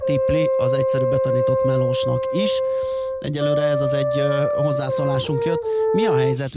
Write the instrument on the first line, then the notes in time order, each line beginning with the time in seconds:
horn
0.00 C5
3.38 D5
4.86 C5
5.25 A#4
5.62 A4